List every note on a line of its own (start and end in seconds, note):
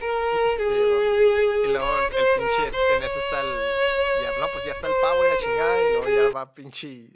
0.00 0.58 A#4
0.58 1.79 G#4
1.80 2.10 C#5
2.11 2.38 C5
2.38 2.68 A#4
2.72 3.00 C5
3.00 4.82 C#5
4.83 5.41 C5
5.41 6.02 A#4
6.04 6.33 G#4